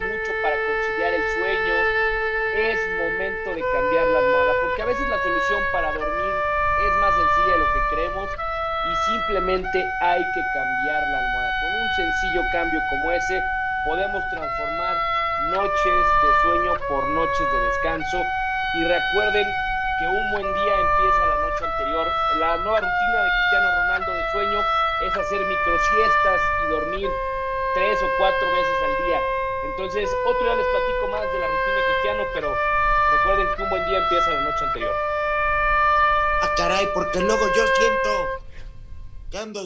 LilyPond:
\new Staff \with { instrumentName = "oboe" } { \time 4/4 \tempo 4 = 50 a'2. b'4 | cis''4 d''2 e''4 | fis''1 | e''4 d''4 cis''4 fis''4~ |
fis''4 d''4 e''4 f''4 | e''4 d''4. c''4.~ | c''4 b'4 c''4 d''4 | e''4 d''2 c''4 | }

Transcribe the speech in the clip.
mucho para conciliar el sueño, es momento de cambiar la almohada, porque a veces la solución para dormir es más sencilla de lo que creemos y simplemente hay que cambiar la almohada. Con un sencillo cambio como ese, podemos transformar noches de sueño por noches de descanso. Y recuerden que un buen día empieza la noche anterior. La nueva rutina de Cristiano Ronaldo de sueño es hacer microsiestas y dormir tres o cuatro veces al día. Entonces, otro día les platico más de la rutina de Cristiano, pero recuerden que un buen día empieza la noche anterior. Ah, caray, porque luego yo siento que ando